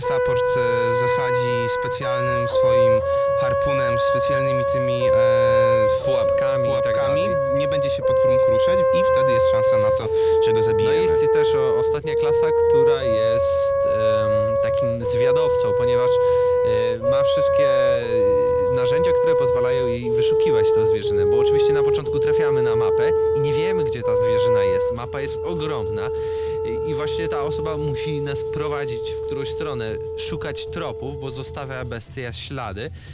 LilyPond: \new Staff \with { instrumentName = "horn" } { \time 4/4 \tempo 4 = 60 b'2 cis''8 c''8 cis''4~ | cis''4 c''4 cis''2 | c''2 a'2 | ais'4 cis''2 b'4~ |
b'4 cis''4 b'2 | a'4 gis'4 a'2 | b'4 a'2.~ | a'1 | }